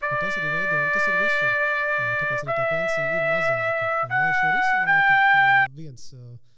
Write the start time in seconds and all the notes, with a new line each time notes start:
0.01 D5
2.47 E5
4.09 F#5
4.86 G5